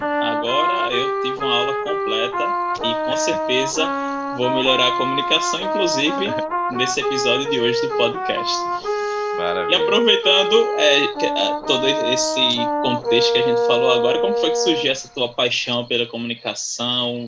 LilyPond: \new Staff \with { instrumentName = "trombone" } { \time 4/4 \tempo 4 = 129 d'4 f'4 g'4 gis'4 | g'4 f'4 dis'2 | cis'4. dis'8 f'2 | dis'4 cis'8 dis'8 f'8 fis'8 gis'4 |
ais'4 gis'8 fis'8 f'4 gis'4~ | gis'4 ais'4 gis'2 | d'4 dis'2 d'4 | ais1 | }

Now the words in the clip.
Agora eu tive uma aula completa e com certeza vou melhorar a comunicação, inclusive nesse episódio de hoje do podcast. Maravilha. E aproveitando é, é, todo esse contexto que a gente falou agora, como foi que surgiu essa tua paixão pela comunicação?